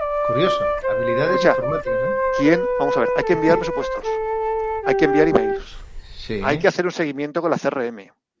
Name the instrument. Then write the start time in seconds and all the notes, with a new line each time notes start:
flute
0.00 D5
0.82 C5
1.61 D5
1.84 C5
2.42 B4
3.22 A4
3.61 B4
3.80 C5
4.03 A4
4.82 G4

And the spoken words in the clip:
Curioso. Habilidades informáticas, ¿eh? ¿Quién? Vamos a ver. Hay que enviar presupuestos. Hay que enviar emails. Hay que hacer un seguimiento con la CRM.